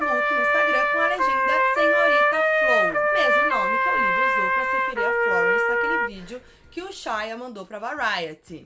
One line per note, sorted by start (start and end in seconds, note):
0.00 1.17 D5
1.18 1.75 C5
1.75 2.32 D5
2.32 2.91 D#5
2.93 3.50 D5
3.50 4.95 C5
4.95 6.12 A#4